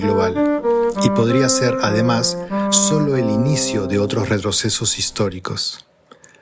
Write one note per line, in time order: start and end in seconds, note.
0.00 0.31 A3
0.33 0.62 D4
0.62 0.93 A#3
0.94 1.25 G3
1.27 1.85 C4
1.85 2.47 F3
2.49 3.08 G3
3.08 4.32 C3